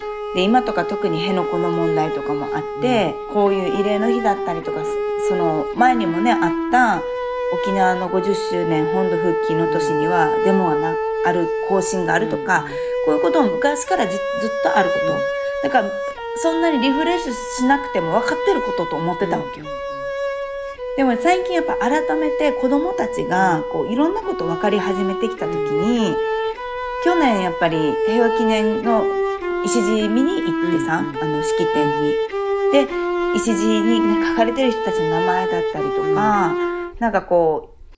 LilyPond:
\new Staff \with { instrumentName = "violin" } { \time 4/4 \tempo 4 = 52 gis'2. g'4 | gis'4 e'4 b'4 a'4~ | a'2. b'4 | cis''2 ais'4 b'4~ |
b'4 cis''4 b'2~ | b'4 fis'4 gis'8 a'8 b'4 | a'4 g'8 f'8 e'4 a'4 | g'8 f'8 e'4 a'4 g'8 f'8 | }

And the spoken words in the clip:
で、今とか特に辺野古の問題とかもあって、うん、こういう慰霊の日だったりとか、その前にもね、あった 沖縄の50周年本土復帰の年にはデモがなある、更新があるとか、うんうん、こういうことも昔からずっとあること。うん、だから、そんなにリフレッシュしなくても分かってることと思ってたわけよ。うんうんうん、でも最近やっぱ改めて子供たちが、こう、いろんなこと分かり始めてきたときに、うん、去年やっぱり平和記念の石地見に行ってさ、うんうん、あの、式典に。で、石地に書かれてる人たちの名前だったりとか、うん、なんかこ